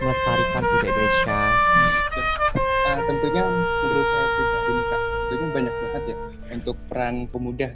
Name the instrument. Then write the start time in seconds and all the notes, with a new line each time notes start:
oboe
0.00 C5
0.61 A#4
0.86 C5
1.26 D5
2.10 D#5
2.39 D5
2.55 C5
2.96 A#4